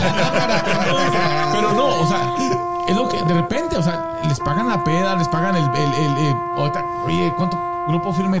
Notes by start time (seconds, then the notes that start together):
0.00 E4
0.86 F4
3.51 E4
4.38 F4